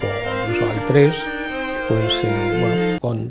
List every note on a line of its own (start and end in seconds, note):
0.00 0.24 A#3
0.00 0.46 A#4
0.00 0.23 D5
0.00 0.96 F5
0.23 0.47 C4
0.23 0.48 C5
0.46 0.72 D4
0.46 0.71 F4
0.46 1.50 A#4
0.74 1.00 A#3
0.74 0.99 D4
0.99 1.99 D#4
0.99 1.25 D#4
0.99 2.00 G5
1.25 1.49 D4
1.49 1.74 C4
1.49 2.25 C5
1.77 1.99 A#3
1.99 2.24 A3
1.99 2.75 F4
1.99 2.98 F5
2.24 2.49 G3
2.24 2.50 A#4
2.50 2.98 F3
2.50 2.98 A4
2.75 2.98 D#4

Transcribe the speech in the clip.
o incluso al 3%, pues eh, bueno, con